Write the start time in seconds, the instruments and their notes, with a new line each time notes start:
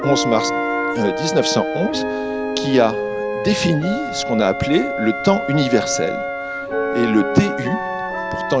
0.00 tuba D4, trombone F4, horn A#4, trumpet F5
0.95 tuba D#4, trombone D#4, trumpet G5
1.89 tuba C4, horn G#4, trumpet G#5
2.84 tuba G#3, trombone G#4, horn C5
3.80 tuba C#4, horn C#5, trumpet F5
6.67 tuba A3, trombone C#4, trumpet F#5
7.15 tuba G#3
7.62 tuba F#3, trombone F#4, trumpet A5
8.12 trombone E4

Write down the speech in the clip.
11 mars 1911 euh, qui a défini ce qu'on a appelé le temps universel. Et le TU, pour temps